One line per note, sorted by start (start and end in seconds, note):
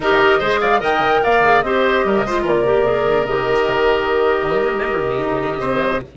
0.00 0.41 D#4
0.00 0.42 G4
0.00 0.39 A#4
0.00 0.61 D#5
0.39 0.82 G#3
0.39 0.79 G#4
0.39 0.59 C5
0.60 0.80 D5
0.60 0.81 F5
0.79 1.23 D#3
0.79 1.40 A#4
0.79 1.20 D#5
0.79 1.23 G5
1.23 1.63 A#3
1.23 1.64 D5
1.23 1.61 F5
1.43 1.63 G#4
1.61 2.03 C4
1.61 2.26 G4
1.61 2.06 C5
1.61 2.43 D#5
2.04 2.24 G3
2.04 2.26 A#4
2.24 2.45 G#3
2.24 2.65 F4
2.24 2.42 C5
2.42 3.27 A#3
2.42 5.58 A#4
2.42 3.26 D5
2.65 2.85 G4
2.85 3.26 G#4
3.26 5.17 D#3
3.26 6.01 G4
3.26 6.01 D#5
5.17 5.58 D#4
5.60 6.01 C4
5.60 6.01 C5